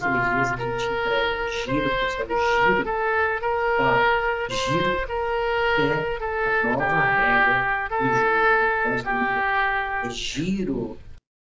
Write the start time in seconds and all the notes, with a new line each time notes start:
0.00 F4
0.58 A#4
1.67 C5
2.29 A#4
2.85 A4
3.41 A#4
4.49 C5
5.08 A#4
6.20 A4
6.79 G4
7.90 A4
9.04 G4